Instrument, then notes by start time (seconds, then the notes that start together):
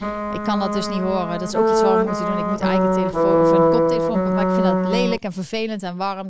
bassoon
0.00 G#3
1.53 A3
2.05 G#3
2.61 F#3
3.12 E3
4.12 F#3